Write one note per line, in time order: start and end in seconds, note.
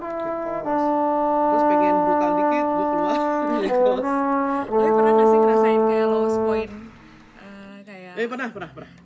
0.00 0.64 E4
0.64 3.64 D4
3.67 4.00 B3
4.00 4.67 C#4
4.67 6.67 A3